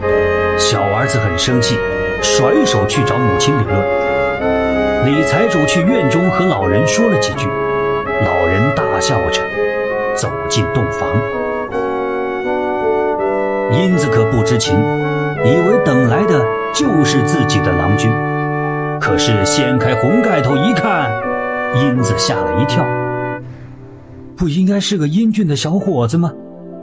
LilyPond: <<
  \new Staff \with { instrumentName = "trumpet" } { \time 4/4 \tempo 4 = 82 dis''4 e''4 dis''2 | cis''4 f''4 fis''4 e''8 dis''8 | e''4 dis''4 cis''4 e''4 | dis''2 cis''2 |
fis''2 e''2 | fis''4 e''8 d''8 cis''4 d''4~ | d''2 fis''4 e''4 | fis''4 d''4 cis''8 b'4. | }
  \new Staff \with { instrumentName = "horn" } { \time 4/4 c''4 cis''2 c''4 | gis'4 cis''4 dis''4 cis''4~ | cis''4 c''4 gis'4 cis''4~ | cis''4 c''4 gis'2 |
fis'2 b'4 a'4~ | a'4 b'4 a'2~ | a'2 d''4 cis''4~ | cis''4. b'8 ais'4 fis'4 | }
  \new Staff \with { instrumentName = "trombone" } { \time 4/4 gis'2 ais'4 gis'8 fis'8 | f'4 gis'4 a'8 gis'4. | a'8 fis'8 dis'8 e'16 gis'16 e'4 gis'4 | a'4 gis'8 fis'8 e'4. dis'8 |
cis'4 d'2 cis'4 | d'8 cis'8 b4 e'4 fis'4~ | fis'2 a'4. gis'8 | fis'2 e'8 d'4. | }
  \new Staff \with { instrumentName = "tuba" } { \time 4/4 gis4 cis'4 fis4 gis4 | cis4 cis'4 c'4 cis'4 | fis4 gis4 cis4 cis'4 | fis4 gis4 cis4 cis'8 b8 |
ais4 b8 a8 g4 a4 | d4 gis4 a4 d4~ | d2 d'4 a4 | ais4 b4 fis4 b,4 | }
>>